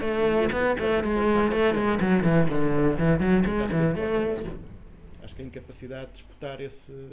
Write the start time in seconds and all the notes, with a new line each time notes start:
0.00 A3
0.52 B3
0.79 A3
1.03 G#3
1.51 A3
1.74 G#3
2.00 F#3
2.23 E3
2.49 D3
2.98 E3
3.19 F#3
3.45 G#3
3.71 E3
3.95 A3